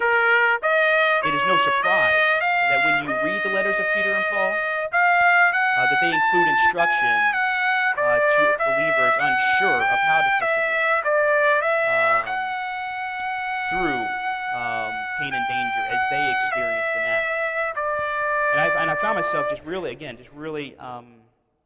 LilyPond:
\new Staff \with { instrumentName = "trumpet" } { \time 4/4 \tempo 4 = 98 ais'4 dis''4 cis''4 dis''4 | f''4 dis''2. | f''4 fis''4 a''4 gis''4 | fis''4 d''4 e''4 fis''4 |
g''4 e''4 d''4 e''4 | fis''1~ | fis''4 g''4 fis''4 e''4~ | e''4 d''2. | }